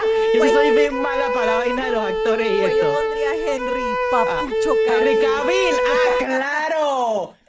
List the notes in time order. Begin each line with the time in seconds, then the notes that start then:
0.00 A4
0.90 B4
1.80 A4
3.57 B4
4.49 A4
5.38 B4